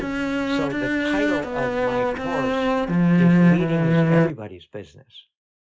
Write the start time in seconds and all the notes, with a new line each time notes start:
0.00 C#4
0.71 D4
1.43 B3
2.17 C4
2.88 F3
3.58 E3